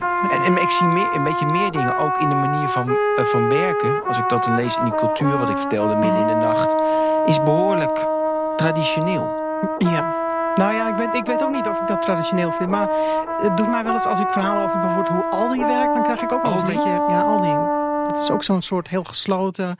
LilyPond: \new Staff \with { instrumentName = "trombone" } { \time 4/4 \tempo 4 = 104 f'2. fis'4~ | fis'4 gis'2 fis'4 | e'8 dis'8 cis'4 dis'2~ | dis'1~ |
dis'4 e'2~ e'8 dis'8 | e'2 dis'4 e'4 | fis'4 e'2 d'4 | e'4 d'2. | }